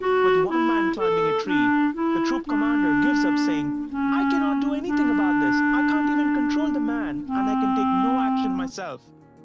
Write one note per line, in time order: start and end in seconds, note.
0.00 0.47 F#4
0.47 0.96 E4
0.97 1.45 A4
1.45 1.93 D4
1.93 2.42 E4
2.46 3.89 D4
3.89 4.85 C#4
4.85 7.25 D4
7.25 8.70 C4